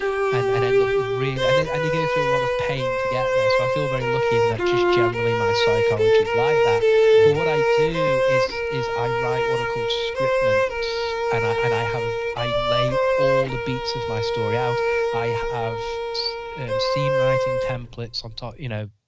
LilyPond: \new Staff \with { instrumentName = "violin" } { \time 4/4 \tempo 4 = 108 g'2~ g'8 c''8 b'4~ | b'4 c''2~ c''16 ais'8.~ | ais'16 f'4 ais'4. a'8 ais'8.~ | ais'16 a'4 ais'4 c''4 ais'8.~ |
ais'2~ ais'16 c''4 ais'8.~ | ais'2~ ais'16 d''4 c''8.~ | c''16 ais'2.~ ais'8.~ | ais'2 c''2 | }